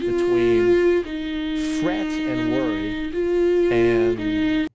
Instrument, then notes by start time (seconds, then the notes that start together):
viola
0.00 F4
1.04 D#4
3.12 F4
4.18 D#4